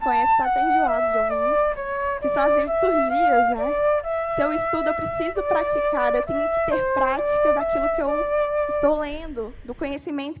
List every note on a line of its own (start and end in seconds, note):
0.00 0.43 A5
0.43 0.88 F#5
0.88 1.29 E5
1.29 1.74 D5
1.75 2.20 C#5
2.21 2.66 D5
2.66 3.09 E5
3.09 3.54 F5
3.57 4.02 D5
4.03 5.35 E5
5.35 6.24 D5
6.26 6.70 E5
6.70 7.15 C5
7.15 7.59 D5
7.59 8.03 E5
8.05 8.95 D5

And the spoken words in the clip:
conhece está até enjoado de ouvir isso, que são as liturgias, né? Se eu estudo, eu preciso praticar, eu tenho que ter prática daquilo que eu estou lendo, do conhecimento